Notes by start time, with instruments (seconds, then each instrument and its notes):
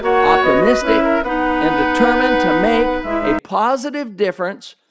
0.00 bassoon A#3, clarinet F#4, oboe C#5, flute F#5
0.41 bassoon B3, flute D#5
0.65 oboe B4
0.81 bassoon C#4, clarinet E4, flute E5
1.04 oboe A#4
1.23 bassoon B3, clarinet D#4, oboe B4, flute F#5
3.02 bassoon G#3, clarinet E4, flute E5
3.21 clarinet D#4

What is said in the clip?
optimistic, and determined to make a positive difference